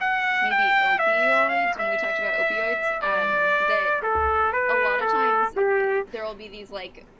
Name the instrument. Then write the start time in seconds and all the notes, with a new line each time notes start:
trumpet
0.00 F#5
0.50 G5
0.98 E5
1.48 F5
1.78 E5
3.01 D5
4.02 A4
4.52 B4
5.01 A4
5.56 G4